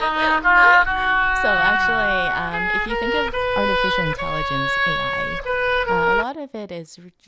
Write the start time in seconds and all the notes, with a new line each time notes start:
0.00 D#4
0.43 F4
0.85 F#4
2.52 G#4
2.89 A#4
3.33 B4
4.17 C#5
5.45 B4
5.86 A#4